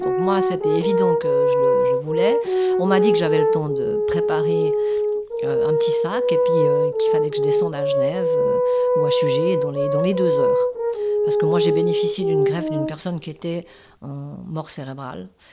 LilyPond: \new Staff \with { instrumentName = "horn" } { \time 4/4 \tempo 4 = 148 fis'4. gis'8 ais'4 b'4~ | b'4 ais'4 fis'4 gis'4 | a'4 gis'2.~ | gis'4 ais'2 b'4~ |
b'4 a'4 gis'4 cis''4 | b'1 | cis''4 b'4. ais'8 gis'4~ | gis'2 g'4 dis'4 | }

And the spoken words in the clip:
Donc moi, c'était évident que je, le, voulais. On m'a dit que j'avais le temps de préparer euh, un petit sac et puis euh, qu'il fallait que je descende à Genève euh, ou à Chugé dans les deux heures. Parce que moi, j'ai bénéficié d'une greffe d'une personne qui était en mort cérébrale.